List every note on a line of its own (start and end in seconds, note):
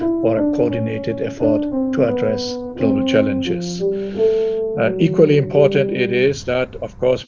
0.00 0.34 E4
0.37 0.68 D4
0.68 1.37 C#4
1.39 1.71 D4
1.71 2.06 C4
2.07 2.76 B3
2.79 3.45 C4
3.45 3.79 F3
3.79 4.13 G3
4.15 4.83 A3
4.83 5.52 F#3
5.52 6.21 G3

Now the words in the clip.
for a coordinated effort to address global challenges. Uh, equally important it is that, of course,